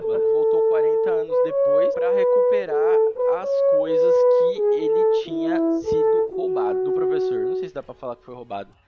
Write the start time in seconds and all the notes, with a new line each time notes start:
0.00 A4
1.28 B4
1.48 C#5
1.93 B4
2.67 A4
3.16 B4
3.41 C#5
3.85 B4
4.55 G#4
4.78 A4
5.25 E4
5.83 A4
6.31 F#4